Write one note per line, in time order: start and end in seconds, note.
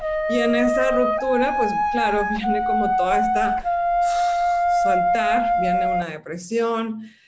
0.00 1.18 D#5
1.18 2.38 G#5
2.41 3.61 F#5
3.63 6.02 F5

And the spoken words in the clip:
Y en esa ruptura, pues claro, viene como toda esta soltar, viene una depresión